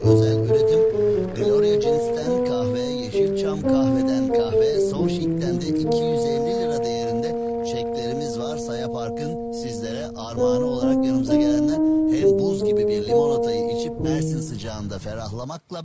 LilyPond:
\new Staff \with { instrumentName = "tuba" } { \time 4/4 \tempo 4 = 133 a,4 a4 gis8 fis8 gis4 | ais4 b2 g4 | c'4. ais8 a8 g8 f8 e8 | f8 dis8 ais2.~ |
ais1~ | ais2. b4 | c'4 d'4 dis'4 g4 | gis4 ais2 dis4 | }